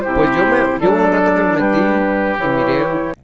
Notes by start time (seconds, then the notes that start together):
0.00 C3 E4 G4 C5
0.79 F#3 D4 A4 D5
1.58 G3 G4 B4
2.37 E3 E4 C#5